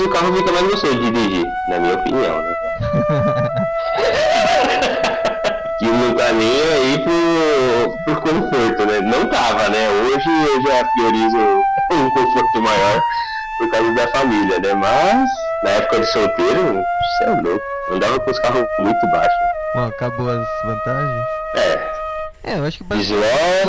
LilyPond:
\new Staff \with { instrumentName = "flute" } { \time 4/4 \tempo 4 = 86 b'4 cis''4 fis''4 e''4 | d''4 e''4 fis''4 e''4~ | e''1 | fis''2~ fis''8 g''8 a''4 |
g''4 a''4 ais''4 a''4~ | a''4 g''4 e''2 | f''4 cis''4 dis''4 f''4 | dis''8 cis''8 dis''2. | }